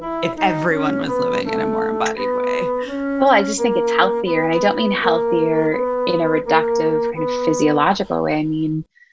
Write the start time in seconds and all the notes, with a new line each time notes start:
0.00 E4
0.36 D#4
0.69 C#4
1.06 B3
1.44 A3
2.15 B3
2.85 C#4
3.57 A#3
4.25 B3
5.02 A#3
5.70 B3
6.45 A#3
7.14 B3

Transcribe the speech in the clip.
if everyone was living in a more embodied way? Well, I just think it's healthier. And I don't mean healthier in a reductive kind of physiological way. I mean,